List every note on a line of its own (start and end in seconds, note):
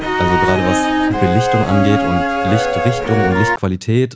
0.00 0.56 D#4
0.00 0.57 F#4
0.00 1.10 D#5
0.00 0.54 A#5
0.54 1.11 C4
0.54 1.12 D#4
0.54 1.09 G#5
1.11 1.63 G#3
1.11 3.04 G#4
1.11 1.66 C5
1.11 1.66 F#5
1.63 2.46 C#4
1.63 3.56 C#5
1.63 3.04 F5
2.47 3.02 B3
3.03 3.56 A#3
3.03 3.32 F#4
3.03 3.32 F#5
3.32 3.56 F4
3.32 3.56 A#5